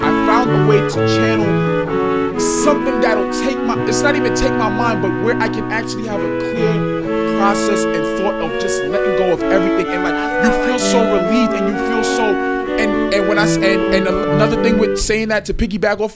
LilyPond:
<<
  \new Staff \with { instrumentName = "clarinet" } { \time 4/4 \tempo 4 = 128 a'4. b'8 cis''4 b'4 | a'4 gis'4 fis'2~ | fis'1~ | fis'4 b'2 cis''4~ |
cis''2. d''4 | e''4 fis''2 e''4~ | e''4 fis''2 d''4~ | d''4 cis''4 d''4 b'4 | }
  \new Staff \with { instrumentName = "clarinet" } { \time 4/4 e'4 fis'8 gis'8 a'4 gis'4 | fis'4 e'2 dis'8 cis'8 | dis'1~ | dis'4 e'4 gis'4 a'4~ |
a'2 cis''4 b'4 | a'2 b'2 | a'8 g'8 fis'2. | b'4 a'2~ a'8 g'8 | }
  \new Staff \with { instrumentName = "viola" } { \time 4/4 cis'4 d'4 e'4. d'8 | cis'4 b2.~ | b1~ | b2 e'2~ |
e'2 fis'2 | e'4 d'2. | cis'2. d'4 | e'2 d'2 | }
  \new Staff \with { instrumentName = "double bass" } { \time 4/4 a4 d4 a,4 e4 | fis4 gis8 a8 b2 | b,1~ | b,4 gis4 e4 a4~ |
a2 ais4 b4 | cis'4 d'4 b4 g4 | a4 ais2 b8 a8 | gis8 e8 a8 g8 fis8 d8 g4 | }
>>